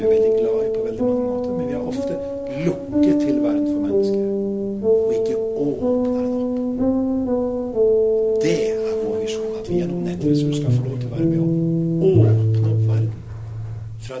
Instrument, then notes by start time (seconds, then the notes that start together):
tuba
0.00 A3
0.98 B3
1.94 C#4
2.91 D4
3.88 G3
4.82 A3
5.80 B3
6.78 C4
7.25 B3
7.73 A3
9.68 F3
10.21 D3
10.65 B2
11.16 E3
12.12 A2